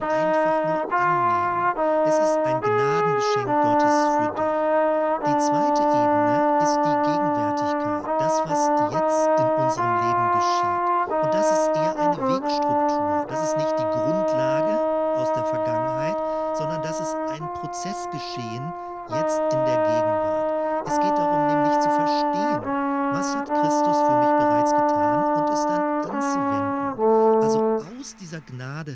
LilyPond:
\new Staff \with { instrumentName = "trombone" } { \time 4/4 \tempo 4 = 69 dis'4 f'4 dis'4 gis'4 | d'4 dis'4 d'2~ | d'4~ d'16 dis'8 d'8 dis'4 f'8.~ | f'8. dis'4 d'16 c'16 d'4 dis'8.~ |
dis'1 | f'2 dis'2 | d'2 cis'4 d'4~ | d'2 cis'4 a4 | }